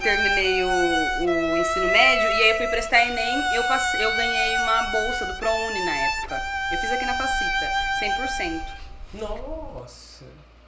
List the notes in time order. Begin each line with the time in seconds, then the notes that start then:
0.00 G5
0.44 F#5
1.26 E5
2.92 F#5
5.41 A5
6.29 G5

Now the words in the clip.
terminei o, o ensino médio e aí eu fui prestar Enem. Eu, passei, eu ganhei uma bolsa do ProUni na época. Eu fiz aqui na Facita, 100%. Nossa!